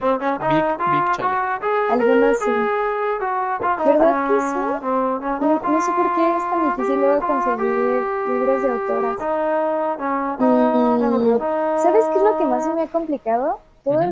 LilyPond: \new Staff \with { instrumentName = "trombone" } { \time 4/4 \tempo 4 = 150 c'8 cis'8 dis'4 f'4 fis'4 | gis'4 ais'4 gis'2 | fis'4 f'8 dis'8 cis'2 | c'4 cis'8 dis'8 f'2~ |
f'4 g'4 f'4 g'4~ | g'2. dis'4~ | dis'4 cis'4 dis'4. cis'16 c'16 | ais8 dis'2.~ dis'8 | }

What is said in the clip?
Big, big chale. Algunos sí. ¿Verdad que sí? No, no sé por qué es tan difícil luego conseguir libros de autoras. Y ¿sabes qué es lo que más se me ha complicado? Todo Ujú.